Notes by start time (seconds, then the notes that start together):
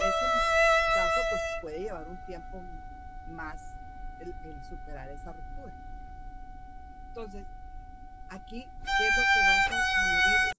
0.00 E5
1.62 F#5
8.86 G5
9.71 F#5